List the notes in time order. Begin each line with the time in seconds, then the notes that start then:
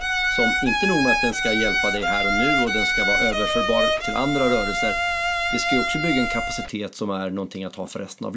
0.00 F#5
0.65 G#5
1.32 F#5
2.01 F5
2.66 F#5
3.32 D#5
4.00 F5